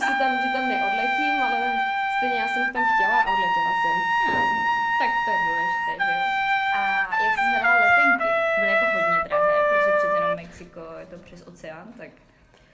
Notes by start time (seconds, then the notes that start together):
0.00 G5
2.74 A5
3.26 A#5
5.98 G5
7.11 A5
7.37 G5
7.63 F5
8.19 E5
9.31 D5